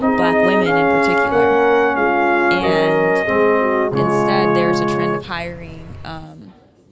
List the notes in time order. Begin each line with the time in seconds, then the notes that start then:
0.00 C4 D#4 G#4 D#5
0.65 C#4 F5
1.30 A#3 A#4 F#5
1.95 G#3 F4 F5
2.60 F#3 A#4 D#5
3.24 G#3 C4 G#4
3.60 F#4
3.91 C#3 G#3 F4 C#5